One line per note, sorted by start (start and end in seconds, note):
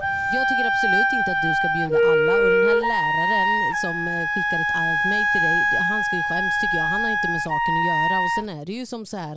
0.00 1.87 G5
1.88 2.81 A#4
2.81 3.72 A#5
3.72 7.47 G#5
7.47 8.41 A#5